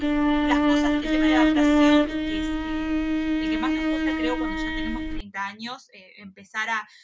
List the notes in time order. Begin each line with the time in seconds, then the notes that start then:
0.00 D4
1.03 D#4
1.55 D4
2.07 D#4